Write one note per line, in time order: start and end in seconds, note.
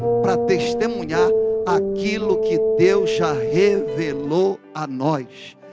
0.00 1.07 A#3
1.12 1.66 A3
1.66 2.19 G3
2.19 4.30 A3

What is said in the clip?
para testemunhar aquilo que Deus já revelou a nós.